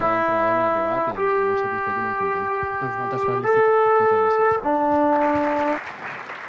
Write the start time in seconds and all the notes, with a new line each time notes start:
0.00 E4
1.15 G4
3.43 A4
4.63 D4